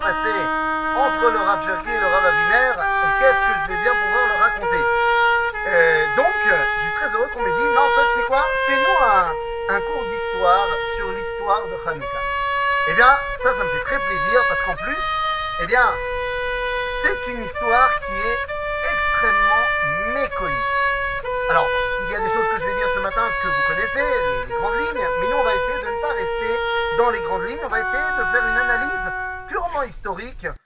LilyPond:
\new Staff \with { instrumentName = "oboe" } { \time 4/4 \tempo 4 = 65 dis'2 gis'4 g'4 | gis'4 ais'4 gis'2 | ais'4 c''4 ais'2~ | ais'4 cis''4. b'8 cis''4 |
dis''4 b'2 d''8 cis''8 | d''2 cis''4 b'4 | a'8 b'8 cis''4 b'8 ais'8 b'4 | ais'2 fis'2 | }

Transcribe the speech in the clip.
passer entre le Rav Cherki et le Rav Aviner. Qu'est-ce que je vais bien pouvoir leur raconter Euh, Donc, je suis très heureux qu'on m'ait dit, non, toi, tu sais quoi, fais-nous un, cours d'histoire sur l'histoire de Hanouka. Eh bien, ça, ça me fait très plaisir parce qu'en plus, eh bien, c'est une histoire qui est extrêmement méconnue. Alors, il y a des choses que je vais dire ce matin que vous connaissez, les grandes lignes, mais nous, on va essayer de ne pas rester dans les grandes lignes. On va essayer de faire une analyse purement historique